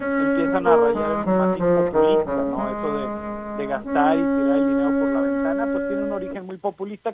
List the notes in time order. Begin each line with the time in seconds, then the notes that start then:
0.00 C#4
0.64 A#3
0.94 G#3
1.25 F#3
1.58 F3
1.92 D#3
2.25 C#3
2.56 G#3
3.84 C#4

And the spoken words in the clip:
empiezan a rayar en un matiz populista, ¿no? Eso de, de gastar y tirar el dinero por la ventana, pues tiene un origen muy populista